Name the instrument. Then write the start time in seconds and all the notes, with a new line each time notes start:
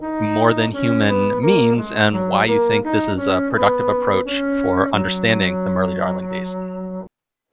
bassoon
0.00 D#4
0.72 C#4
1.07 B3
1.41 A#3
1.76 G#3
2.12 F#3
2.46 A#3
2.83 D#4
3.16 C#4
3.55 B3
4.24 C#4
4.93 F#3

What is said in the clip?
more than human means and why you think this is a productive approach for understanding the Murray Darling Basin?